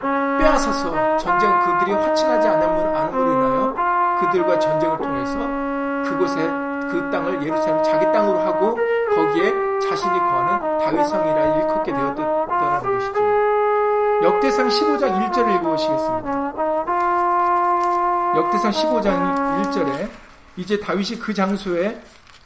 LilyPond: \new Staff \with { instrumentName = "trombone" } { \time 4/4 \tempo 4 = 96 cis'4. dis'8 f'4 dis'4~ | dis'4 c'4 f'4 dis'4 | cis'1 | dis'2 ais'8 gis'8 g'4 |
f'4 dis'8 d'16 dis'4~ dis'16 cis'8 dis'8 | f'8 g'8 gis'2. | fis'8 f'8 dis'4 cis'8 dis'8 f'4~ | f'2 dis'8 cis'4. | }